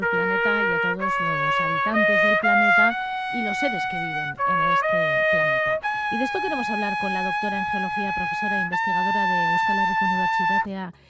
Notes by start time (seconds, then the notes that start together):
0.01 A#4
0.99 C#5
1.92 D#5
2.43 F5
2.89 F#5
4.37 C#5
4.81 D#5
5.82 G#5
8.71 A5